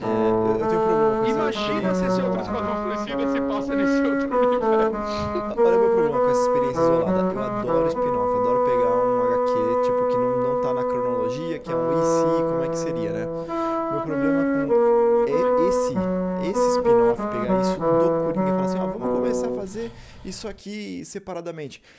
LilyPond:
\new Staff \with { instrumentName = "bassoon" } { \time 4/4 \tempo 4 = 98 a,4 a4. gis8 fis4 | gis4 cis4 cis'4 b8 a8 | gis4 ais4 b4 e8 fis8 | gis8 e8 b2.~ |
b2. e4~ | e2 e'4 cis'4 | ais4 b4 fis4 b8 ais8 | gis8 fis8 e4 fis4 b,4 | }